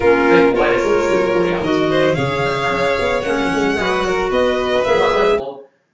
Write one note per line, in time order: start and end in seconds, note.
0.00 0.79 A#3
0.00 0.52 C#4
0.00 0.53 F4
0.00 0.54 A#4
0.52 1.61 F4
0.52 1.89 A#4
0.52 1.63 C#5
0.84 1.10 G#3
1.10 1.34 F#3
1.34 1.60 F3
1.60 2.14 D#3
1.60 2.15 F#4
1.60 2.14 D#5
1.90 2.15 C5
2.14 2.70 C#3
2.14 3.23 G#4
2.14 3.77 C#5
2.14 3.22 F5
2.70 2.97 C#4
2.99 3.24 B3
3.22 3.51 A#3
3.22 3.78 C#4
3.22 4.30 F#5
3.53 3.78 G#3
3.78 4.30 F#3
3.78 4.84 F#4
3.78 4.06 B4
4.06 4.29 A#4
4.29 4.84 B3
4.29 5.37 B4
4.29 4.84 D#5
4.84 5.13 A#3
4.84 5.38 G#4
4.84 5.38 E5
5.13 5.40 G#3